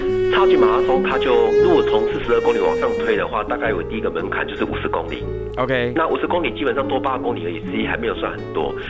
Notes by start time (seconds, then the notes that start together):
0.00 F#4
1.10 G#4
2.24 A#4
3.31 G#4